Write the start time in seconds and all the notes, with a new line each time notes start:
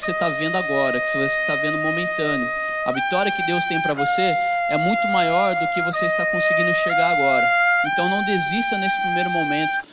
0.02 D#5
2.94 G5
3.97 F5
5.92 D#5
6.89 F5
7.85 G5